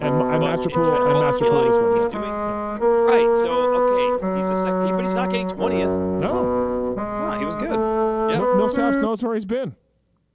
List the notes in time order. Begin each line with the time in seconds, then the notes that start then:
0.00 B2
0.72 B3
1.39 A#3
2.12 G#3
2.79 A#3
3.48 B3
4.21 F#3
5.56 F#2
6.27 B2
6.95 G#3
7.68 A3
8.38 B3
8.72 C#4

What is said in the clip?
And- and but Master Pool- general, and I Master Pool like this one, He's yeah. doing Yep. Right. So okay, he's a second. He, but he's not getting twentieth. no. No, he was good. Yeah. Mil- Millsaps knows where he's been.